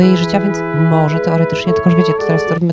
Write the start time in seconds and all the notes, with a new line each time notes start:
0.00 E3 E4 G#4 B4
1.08 G#3 B4
1.64 A3 A4 C#5
2.18 G#3 F#4 D5
2.45 F#3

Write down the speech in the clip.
jej życia, więc może teoretycznie, tylko że wiecie, to teraz to robimy